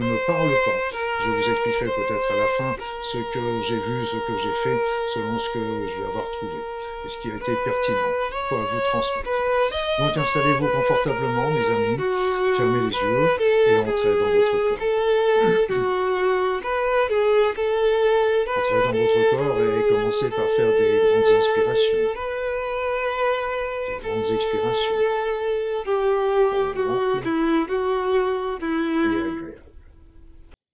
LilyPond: \new Staff \with { instrumentName = "violin" } { \time 4/4 \tempo 4 = 65 c''4 ais'4 c''4 ais'4~ | ais'1 | b'4 cis''4 b'8 dis''8 cis''8 b'8 | ais'4 fis'4 b'8 a'8 gis'4 |
a'4 fis'4 b'8 gis'8 a'4 | b'8 a'8 gis'4 a'2 | b'2 a'2 | g'4 fis'8 e'8 fis'4 e'4 | }